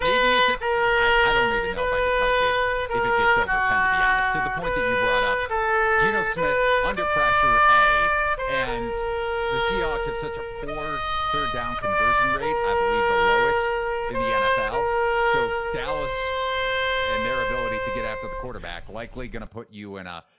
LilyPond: \new Staff \with { instrumentName = "oboe" } { \time 4/4 \tempo 4 = 104 b'4 ais'2 b'4~ | b'4 ais'4 fis'2 | b'4. a'4. b'4 | d''2~ d''8 c''8 ais'4~ |
ais'2~ ais'8 dis''4.~ | dis''8 d''4 ais'2~ ais'8~ | ais'8 c''4 ais'2 c''8~ | c''1 | }